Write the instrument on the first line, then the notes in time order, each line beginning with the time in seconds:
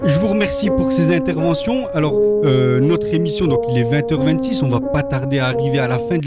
tuba
0.00 C#4
0.66 C4
1.37 C#4
2.07 G#3
3.46 A#3
4.15 C4
4.81 C#4
5.51 A#3